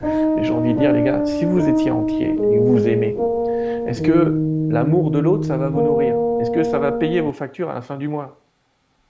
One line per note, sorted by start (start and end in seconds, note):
0.02 0.77 D#4
0.77 1.56 D4
1.58 2.36 D#4
2.36 3.15 G#3
3.17 3.96 A#3
3.96 5.73 D#3
5.73 7.30 A#3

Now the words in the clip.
J'ai envie de dire, les gars, si vous étiez entier et que vous aimez, est-ce que l'amour de l'autre, ça va vous nourrir? Est-ce que ça va payer vos factures à la fin du mois?